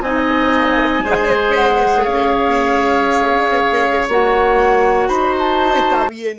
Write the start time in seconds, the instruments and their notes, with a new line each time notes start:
0.00 bassoon C4, clarinet D#4, oboe D#5, flute G#5
1.04 bassoon G#3, clarinet G#4, oboe C5
1.54 flute F#5
2.03 bassoon C#4, oboe C#5, flute F5
4.08 bassoon A#3, clarinet F#4, flute F#5
5.08 bassoon D#4, oboe C5, flute B5
5.38 flute A5